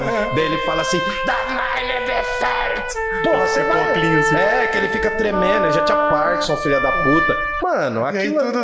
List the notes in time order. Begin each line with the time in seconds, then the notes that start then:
0.00 C5
1.78 B4
2.94 A4
5.30 D4
6.48 D5